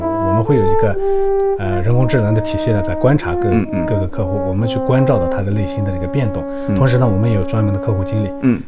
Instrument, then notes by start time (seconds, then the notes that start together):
horn
0.00 E4
0.45 A4
0.92 G4
1.60 F4
1.83 D#4
3.20 F4
3.63 D#4
4.11 C#4
4.56 C4
5.44 C#4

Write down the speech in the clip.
我们会有一个。呃，人工智能的体系呢，在观察各各个客户，我们去关照到他的内心的这个变动。同时呢，我们也有专门的客户经理，嗯。